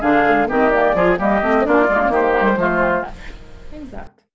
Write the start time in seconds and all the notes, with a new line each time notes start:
0.00 D3 D4 G#4 F5
0.48 D#3 C4 G4 D#5
0.69 A#3 D5
0.94 F3 F4 G#4
1.17 G3 A#3 G4 D#5
1.42 A3 C4
1.63 A#3 D4 F4 D5
1.88 G#3 A#3
2.08 D#3 G4 C5
2.38 G3
2.56 F3 A3 F4